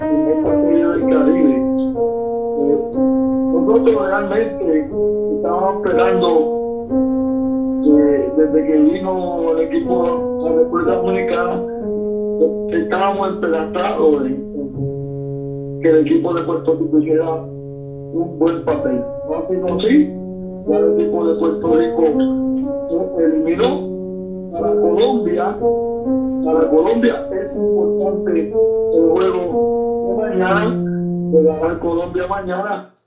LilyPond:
\new Staff \with { instrumentName = "tuba" } { \time 4/4 \tempo 4 = 61 dis'8 d'8 c'4 ais4 c'4 | cis'4 gis4 ais4 c'4 | cis'2 b4 ais4 | gis2. cis4~ |
cis2. cis'4 | fis4 gis4 ais8 c'8 cis'4 | fis4 gis4 ais8 c'8 cis'4 | gis4 a4 ais4 f4 | }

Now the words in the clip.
en esta serie del Caribe. Eh, nosotros realmente estábamos esperando desde que vino el equipo a República Dominicana, estábamos esperanzados en, que el equipo de Puerto Rico hiciera un buen papel. No ha sido así, ya el equipo de Puerto Rico se eliminó para Colombia. Para Colombia es importante el juego de mañana de ganar Colombia mañana